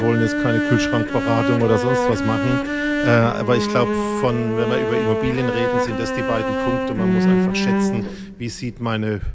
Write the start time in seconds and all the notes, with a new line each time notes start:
0.00 D4
1.08 C#4
1.60 B3
2.13 C#4
2.65 D4
3.22 G#3
4.28 A3
5.34 B3
5.88 C4
6.96 F#3
7.49 G3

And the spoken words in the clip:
wollen jetzt keine Kühlschrankberatung oder sonst was machen. Äh, aber ich glaube, von, wenn wir über Immobilien reden, sind das die beiden Punkte. Man muss einfach schätzen, wie sieht meine